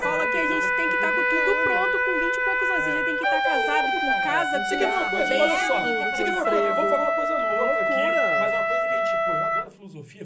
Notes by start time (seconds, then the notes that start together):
0.01 B4
3.22 G5
4.27 F#5
6.43 E5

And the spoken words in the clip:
fala que a É gente tem que estar com tudo pronto com 20 e poucos anos. Você É. já tem que estar tá casado, louco, com cara. casa, Você com quer uma carro, coisa? bem- Olha só. Você quer uma coisa? Eu vou falar uma coisa uma louca aqui. Mas uma coisa que a gente, pô, eu adoro filosofia.